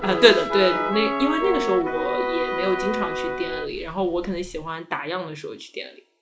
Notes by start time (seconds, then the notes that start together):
0.00 E3 E4 G#4 E5
0.45 E4 G#4 B4
0.70 D#4
0.91 C#4 C#5
1.38 A#3 F#4
1.81 B3 B4 D#5